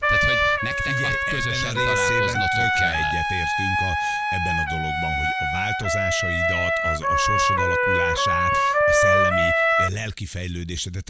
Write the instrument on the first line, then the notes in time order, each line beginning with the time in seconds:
trumpet
0.02 D5
0.57 C#5
1.75 B4
2.34 F#5
2.92 G#5
4.67 F#5
5.84 E5
7.02 C#5
7.57 B4
8.16 C#5
8.73 D5
9.30 E5